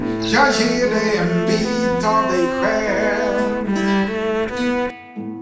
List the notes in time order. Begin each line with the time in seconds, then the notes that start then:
0.00 A2
0.40 A3
0.81 G#3
1.24 A3
1.63 B3
2.04 C4
2.83 B3
3.67 G3
4.07 A3
4.49 B3